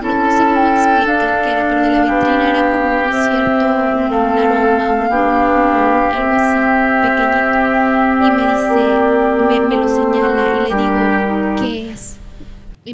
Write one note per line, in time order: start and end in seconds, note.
0.00 1.03 C#4
0.00 1.02 E4
0.00 2.06 A4
0.00 0.55 A5
0.55 1.06 G5
1.02 3.05 D4
1.02 2.07 D4
1.02 3.09 F5
2.06 3.09 B3
2.06 4.10 G4
3.06 5.09 C4
3.06 4.08 C4
3.06 4.10 E5
4.08 5.09 A3
4.08 5.09 A4
4.08 6.13 F5
5.09 6.11 B3
5.09 6.13 D4
5.09 10.18 G4
6.13 8.67 C4
6.13 10.71 C4
6.13 8.16 E5
8.18 9.69 D5
8.68 9.69 A#3
9.69 10.69 A3
9.69 10.69 C5
10.20 10.69 F#4
10.69 11.71 G3
10.69 11.22 D4
10.69 11.70 G4
10.69 11.70 A#4
11.24 11.75 D#4